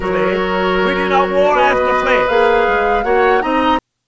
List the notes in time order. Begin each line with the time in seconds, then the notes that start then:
0.00 F#3 F#4 A#4 C#5
1.52 B3 B4 D#5
2.28 A#3 G#4 F5
2.67 G#3
3.03 A#3 F#4 C#5 F#5
3.40 C4 D#4 D#5 A#5